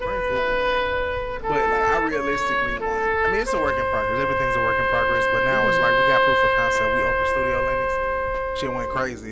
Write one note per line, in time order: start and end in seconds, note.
0.00 1.40 B4
1.42 2.11 A4
2.11 2.80 C#5
2.80 3.46 A4
3.46 9.04 C5